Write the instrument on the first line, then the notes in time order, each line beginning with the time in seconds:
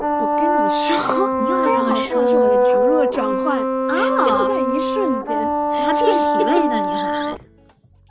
trombone
0.00 D4
1.05 C4
2.08 B3
3.15 C4
5.25 D4